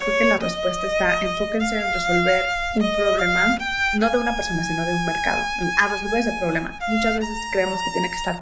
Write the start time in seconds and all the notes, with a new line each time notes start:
0.00 C#5
0.40 D#5
1.59 F5
2.80 D#5
3.18 F5
3.59 G5
4.00 G#5
6.79 F5
7.21 A#5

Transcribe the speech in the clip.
creo que la respuesta está, enfóquense en resolver un problema no de una persona, sino de un mercado, a resolver ese problema. Muchas veces creemos que tiene que estar